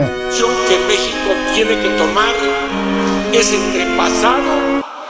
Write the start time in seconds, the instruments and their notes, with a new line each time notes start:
0.00 cello B3, viola F#4, violin D#5 F#5
1.08 cello C4, viola D#4, violin G#5
1.62 cello G#3, violin C5 F#5
2.15 cello C#4, viola C#4, violin G#4 F5
2.67 cello G3, violin A#4 D#5
3.22 cello G#3, viola C4, violin G#4
3.49 violin F#4
3.74 cello A3, violin F4 F5
4.04 violin D#5
4.28 cello A#3, viola C#4, violin C#5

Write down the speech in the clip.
La opción que México tiene que tomar es entre pasado